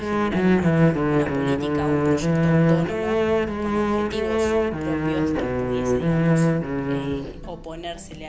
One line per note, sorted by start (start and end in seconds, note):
0.00 0.32 G#3
0.34 0.63 F#3
0.63 0.94 E3
0.94 1.26 D3
1.28 1.58 C#3
1.58 2.21 D3
2.21 2.84 E3
2.88 3.47 A3
3.47 4.11 G#3
4.11 4.72 A3
4.72 5.35 D#3
5.41 6.00 B2
6.00 6.61 E3
6.61 7.24 C#3